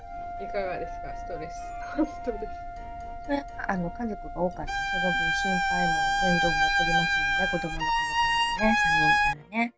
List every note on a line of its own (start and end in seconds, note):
0.00 4.67 F5
4.67 7.79 G5
7.79 8.57 A#5
8.58 9.33 G#5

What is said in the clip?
いかがですか？ストレス。ストレス。それはあの家族が多かったらその分心配も面倒も起こりますもんね子供の数が多いとね3人いたらね。